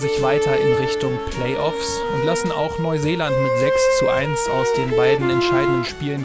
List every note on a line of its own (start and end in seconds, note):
0.01 1.31 A4
1.32 3.25 A#4
3.25 4.22 C5
4.22 4.88 A#4
4.89 5.20 A4
5.20 5.85 F4